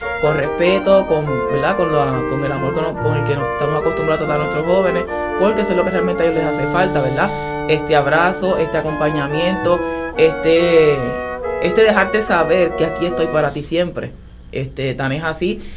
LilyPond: <<
  \new Staff \with { instrumentName = "trumpet" } { \time 4/4 \tempo 4 = 142 f''4 g''2 f''8 dis''8 | d''4 c''2 ais'4 | d''4 e''4 f''4 e''4 | d''4 e''4. f''4. |
fis''1 | a''4 gis''4 a''4 gis''4 | fis''4 e''4 dis''4 e''4 | fis''4 dis''4 e''4 dis''4 | }
  \new Staff \with { instrumentName = "horn" } { \time 4/4 cis''8 c''8 ais'4 dis''8 d''8 c''4 | ais'2 a'4 f'4 | ais'2 a'4 g'4 | f'4 ais'4 a'2~ |
a'1~ | a'4. b'8 c''8 b'4. | cis''4 ais'4 b'2 | cis''4 b'4 cis''4 b'4 | }
  \new Staff \with { instrumentName = "trombone" } { \time 4/4 ais'8 gis'8 g'8 f'8 dis'4 f'4~ | f'4 g'4 f'8 dis'8 d'4 | f'4 g'4 c'4 ais8 c'8 | d'2 cis'4 d'4~ |
d'1 | e'4 f'4 fis'4 e'4 | cis'4 fis'2 gis'4 | fis'1 | }
  \new Staff \with { instrumentName = "tuba" } { \time 4/4 ais4 dis'8 d'8 c'8 ais8 a4 | ais4 dis4 f4 ais,4 | ais8 a8 g4 f4 g8 a8 | ais8 a8 g4 a4 d4~ |
d2. d'4 | cis'4 d'4 dis'4 e'4 | ais4 fis4 b4 ais8 gis8 | ais4 b4 ais4 b4 | }
>>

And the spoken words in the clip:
con respeto, con, ¿verdad? Con, la, con el amor con, el que nos estamos acostumbrados a tratar a nuestros jóvenes, porque eso es lo que realmente a ellos les hace falta, ¿verdad? Este abrazo, este acompañamiento, este, este dejarte saber que aquí estoy para ti siempre. Este, tan es así